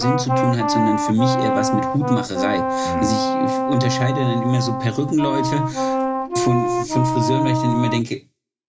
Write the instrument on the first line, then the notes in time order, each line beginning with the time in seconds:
saxophone
0.00 B3
0.27 C4
0.56 D4
1.14 C4
1.98 B3
2.30 C4
5.15 D#4
5.71 C4
6.28 F4
6.86 D#4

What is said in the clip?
Sinn zu tun hat, sondern für mich eher was mit Hutmacherei. Mhm. Also ich unterscheide dann immer so Perückenleute von, von Friseuren, weil ich dann immer denke,